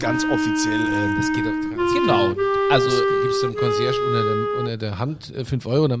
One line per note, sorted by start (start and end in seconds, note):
0.01 1.75 D#4
1.75 2.34 F4
2.35 3.52 G4
3.53 4.70 G#4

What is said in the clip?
ganz offiziell. Äh, das geht doch gar nicht. Genau. Also Das gibst du dem Concierge unter, dem, unter der Hand äh, fünf Euro, dann